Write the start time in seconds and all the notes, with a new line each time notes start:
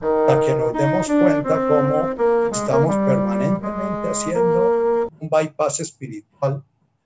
0.01 D#3
0.73 D#4
1.07 D4
1.43 C4
2.17 A#3
2.50 G#3
2.71 A#3
2.87 G3
3.62 G#3
4.33 A#3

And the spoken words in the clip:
para que nos demos cuenta cómo estamos permanentemente haciendo un bypass espiritual